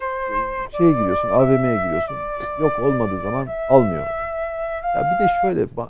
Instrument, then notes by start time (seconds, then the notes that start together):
flute
0.00 C5
0.72 D5
1.38 E5
2.07 D5
3.45 E5
4.81 F5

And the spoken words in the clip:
e, şeye giriyorsun, AVM'ye giriyorsun. Yok olmadığı zaman almıyor adam. Ya bir de şöyle